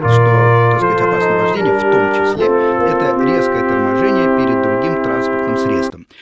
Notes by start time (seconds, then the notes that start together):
0.00 A#2 F4 A#4 D5
0.78 F3 A4 C5
1.19 D#4
1.56 G3 D4 G4 A#4
2.36 A3 C4 F4 A4
2.78 A#3
3.15 C4 G4
3.95 E4